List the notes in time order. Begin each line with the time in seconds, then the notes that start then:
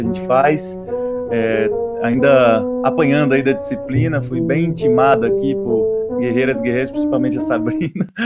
0.03 F#3
0.87 B3
1.28 A#3
1.51 G#3
1.71 A#3
2.17 B3
3.46 C#4
3.94 B2
4.32 E3
4.79 A3
5.24 G3
5.67 A3
6.09 B3
6.51 C#4
6.93 D4
7.37 D#4